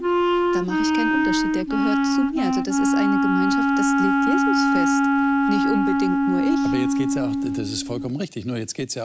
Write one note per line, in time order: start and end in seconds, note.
0.00 0.66 F4
0.66 1.65 D#4
1.65 2.31 C#4
2.33 2.64 C4
2.64 8.08 C#4